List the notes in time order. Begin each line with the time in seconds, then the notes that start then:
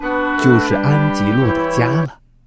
0.00 B3 D4 F#4 B4
0.36 A3
0.69 G3 G4
1.38 E3 E4 C#5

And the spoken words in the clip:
就是安吉洛的家了。